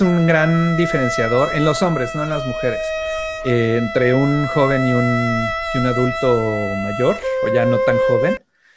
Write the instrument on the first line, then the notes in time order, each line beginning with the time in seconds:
violin
0.02 E5
2.30 D#5
3.46 E5
7.22 C5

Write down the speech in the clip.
un gran diferenciador en los hombres, no en las mujeres. Eh, entre un joven y un, y un, adulto mayor, o ya no tan joven,